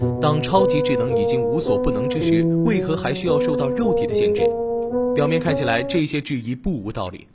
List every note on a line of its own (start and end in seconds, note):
0.00 0.54 B2
0.56 1.09 B3
1.09 1.64 A#3
1.65 2.20 B3
2.20 2.71 E3
2.71 3.25 F#3
3.27 3.81 B3
3.83 4.09 A#3
4.09 4.36 G#3
4.38 4.90 A#3
4.90 5.44 B3
5.47 6.00 C#4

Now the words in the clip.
当超级智能已经无所不能之时，为何还需要受到肉体的限制？表面看起来，这些质疑不无道理。